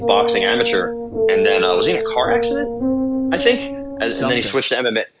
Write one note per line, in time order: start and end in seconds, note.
0.00 1.11 A#3
1.14 2.25 A3
2.26 2.80 A#3
2.80 3.33 C4
3.33 4.44 C#4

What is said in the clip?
boxing amateur, and then uh, was he in a car accident? I think, and, and then he switched to MMA.